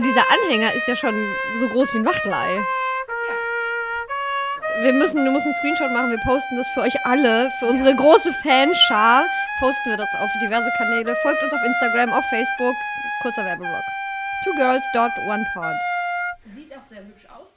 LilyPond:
\new Staff \with { instrumentName = "trumpet" } { \time 4/4 \tempo 4 = 117 c''4 dis''4 c''4. cis''8 | dis''8 cis''8 c''4 ais'2 | cis''4 dis''4 f''2 | g''1~ |
g''8 f''4 g''4 gis''4 g''8~ | g''8 f''4 dis''4 f''4 g''8~ | g''8 gis''2 g''4.~ | g''2~ g''8 f''4. | }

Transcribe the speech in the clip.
dieser Anhänger ist ja schon so groß wie ein Wachtelei. ja. Ich glaube. Wir müssen, du musst einen Screenshot machen. Wir posten das für euch alle, für unsere große Fanschar. Posten wir das auf diverse Kanäle. Folgt uns auf Instagram, auf Facebook. Kurzer Werbeblock. twogirls.onepod. Sieht auch sehr hübsch aus,